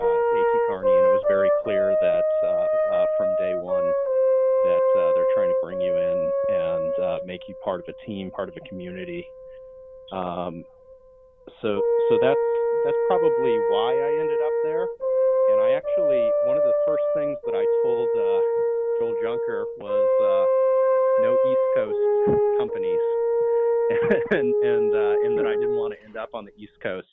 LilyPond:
\new Staff \with { instrumentName = "horn" } { \time 4/4 \tempo 4 = 74 ais'4 c''8 d''8 dis''2~ | dis''8 cis''8 c''2 cis''4~ | cis''4 c''2.~ | c''2~ c''8 ais'4.~ |
ais'2~ ais'8 c''4 d''8~ | d''4. ais'2~ ais'8~ | ais'8 c''2~ c''8 gis'4 | ais'2 gis'2 | }